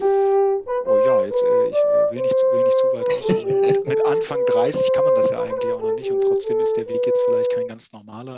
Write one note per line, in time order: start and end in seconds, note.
0.00 0.63 G4
0.66 0.85 B4
0.85 1.28 C5
1.30 1.71 B4
1.71 2.14 D5
2.16 2.98 C5
2.98 3.20 B4
3.21 3.42 A4
3.42 3.85 G4
3.85 4.27 A4
4.29 4.71 B4
4.71 5.36 C5
5.36 5.46 B4
5.48 5.57 C5
5.57 5.79 B4
5.79 6.00 A4
6.01 6.43 G4
6.43 6.86 A4
6.86 7.71 B4